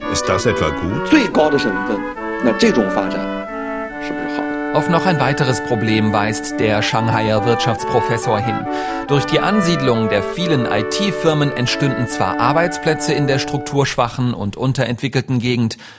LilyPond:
<<
  \new Staff \with { instrumentName = "flute" } { \time 4/4 \tempo 4 = 139 d''4 cis''2 b'4~ | b'4 cis''4 d''4 e''4~ | e''4 fis''2.~ | fis''2.~ fis''8 g''8 |
a''4 g''4 a''4 g''4 | fis''4 g''8 fis''8 e''2 | d''2. e''4 | fis''1 | }
  \new Staff \with { instrumentName = "oboe" } { \time 4/4 cis''8 b'4. ais'4 fis'4~ | fis'8 gis'8 a'2 b'4 | a'1~ | a'1~ |
a'4 d''4 cis''4 d''8 e''8 | a'4 d''2 cis''4 | a'1~ | a'1 | }
  \new Staff \with { instrumentName = "clarinet" } { \time 4/4 d'8 fis'8 g'8 cis'8 fis'8 e'8 d'4~ | d'4 e'4 d'2 | cis'4 d'2.~ | d'1 |
e'4 d'8 e'8 fis'4. e'8 | fis'8 e'8 d'4 b'4 a'8 g'8 | fis'2. e'4 | d'1 | }
  \new Staff \with { instrumentName = "bassoon" } { \time 4/4 b4 e4 fis4 b,4 | b4 a8 g8 fis4 g4 | a4 d2.~ | d2. d'4 |
cis'4 b4 a4 b8 cis'8 | d'8 cis'8 b8 a8 g4 a4 | d2. cis'4 | d'2 d2 | }
>>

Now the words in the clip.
Ist das etwa gut? Auf noch ein weiteres Problem weist der Shanghaier Wirtschaftsprofessor hin. Durch die Ansiedlung der vielen IT-Firmen entstünden zwar Arbeitsplätze in der strukturschwachen und unterentwickelten Gegend,